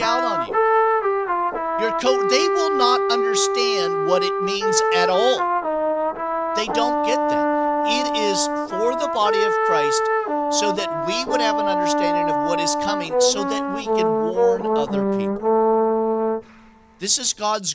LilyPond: \new Staff \with { instrumentName = "trombone" } { \time 4/4 \tempo 4 = 117 e'4 a'4 g'8 f'8 e'4 | g'1~ | g'4 a'4 g'8 f'8 dis'4 | e'4 d'2.~ |
d'4 e'4 a'2 | d'4 e'4 d'2~ | d'4. b8 cis'4 a4 | ais8 a8 g4 a2 | }